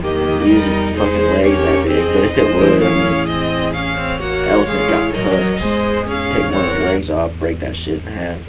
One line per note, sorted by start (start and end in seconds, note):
0.00 0.46 D#3
0.00 0.49 A#3
0.00 0.49 G4
0.00 0.96 D#5
0.46 0.92 G3
0.46 1.41 D#4
0.46 0.94 A#4
0.94 1.43 G#3
0.94 1.41 G#4
0.94 1.42 C5
1.41 1.87 A#3
1.41 1.85 C#4
1.41 1.88 G4
1.41 1.88 C#5
1.85 2.08 C4
1.85 2.34 C4
1.85 2.32 G#4
1.85 2.80 D#5
2.10 2.34 D#4
2.32 2.82 G#3
2.32 4.19 G#4
2.32 2.79 C5
2.79 3.29 C#4
2.79 3.25 C#5
2.79 3.26 F5
3.25 3.74 C4
3.25 3.72 D#5
3.72 3.97 C#4
3.72 5.59 C#5
3.72 4.19 F5
3.97 4.19 C4
4.19 4.64 A#3
4.19 4.65 F#4
4.19 4.65 F#5
4.64 5.10 G#3
4.64 5.12 G#4
4.64 5.12 F5
5.12 5.61 F#3
5.12 5.58 A#4
5.12 6.06 D#5
5.58 6.06 G#3
5.58 6.51 G#4
5.58 6.06 C5
6.06 6.52 C#4
6.06 6.98 C#5
6.06 6.51 F5
6.51 6.75 C4
6.51 6.98 A#4
6.51 6.98 F#5
6.77 6.98 A#3